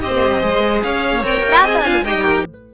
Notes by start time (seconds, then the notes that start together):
0.00 C4 G4 C5 D#5
0.41 G#3 G#4
0.83 C#4 C#5 F5
1.23 C4 A#4 G5
1.40 A#3
1.60 C4 G#4 D#5 G#5
1.81 D4 F4 F5
2.04 D#4 G4 D#5 G5
2.23 A#4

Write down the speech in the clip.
celebrando. No se trata de los regalos,